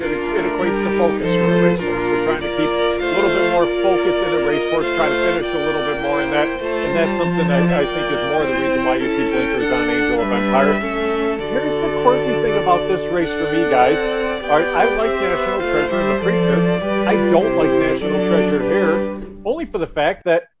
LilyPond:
<<
  \new Staff \with { instrumentName = "violin" } { \time 4/4 \tempo 4 = 100 ais'2 c''4 ais'4 | d''4 f''4 d''4. dis''8 | f''4 g''2 a''4~ | a''4 g''2 a''8 g''8 |
fis''4 e''2 d''4~ | d''2 fis''2 | g''4 e''4 f''8 e''8 d''4~ | d''4 c''4 d''4 b'4 | }
  \new Staff \with { instrumentName = "violin" } { \time 4/4 f'4 g'4 a'4 f'4 | ais'4 c''4 ais'2 | c''4 d''4 c''2~ | c''8 d''16 e''16 d''4 c''4 a'4~ |
a'4 b'4 a'2~ | a'2 d''2~ | d''4 c''2. | b'4 g'4 a'4 g'4 | }
  \new Staff \with { instrumentName = "viola" } { \time 4/4 d'4. dis'4 f'8 d'4 | f'1~ | f'2 e'4 f'4~ | f'2 e'2 |
d'2 cis'4 fis'4~ | fis'2 a'2 | g'2 f'8 g'8 a'4 | g'8 f'8 e'4 d'2 | }
  \new Staff \with { instrumentName = "cello" } { \time 4/4 ais8 a8 g4 f4 ais,4 | ais4 a4 ais2 | a4 ais2 a8 g8 | f4 ais4 c'4 cis'4 |
d'4 g4 a4 d4~ | d2 d'4 c'4 | b4 c'8 b8 a8 g8 f4 | g4 c4 fis4 g4 | }
>>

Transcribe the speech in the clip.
It, it equates to focus for a racehorse. They're trying to keep little bit more focus in a racehorse, try to finish a little bit more in that and that's something I, I, think is more the reason why you see blinkers on Angel of Empire. Here's the quirky thing about this race for me, guys. All right, I like National Treasure in the Preakness. I don't like National Treasure here, only for the fact that